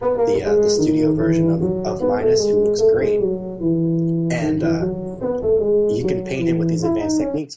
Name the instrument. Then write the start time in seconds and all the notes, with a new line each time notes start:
tuba
0.01 B3
0.17 A#3
0.44 G#3
0.77 D#3
1.19 E3
1.61 F#3
2.00 B3
2.21 A3
2.39 G#3
2.78 A3
3.00 G#3
3.20 F#3
3.59 E3
4.39 D#3
4.61 E3
4.79 F#3
5.21 B3
5.42 A3
5.59 G#3
6.02 F#3
6.38 E3
6.83 E4
7.00 D#4
7.20 C#4